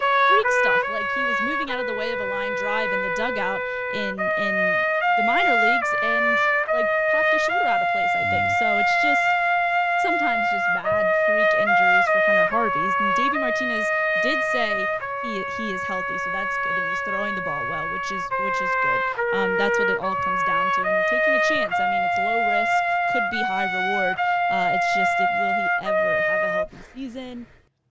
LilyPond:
\new Staff \with { instrumentName = "trumpet" } { \time 4/4 \tempo 4 = 72 cis''8 b'8 cis''4 b'2~ | b'4 dis''4 f''4 d''4 | dis''4 f''2.~ | f''4 dis''4 f''8 dis''8 cis''4 |
dis''2 cis''2~ | cis''2 c''4 ais'4 | cis''4 dis''4 f''2 | fis''4 f''2 dis''4 | }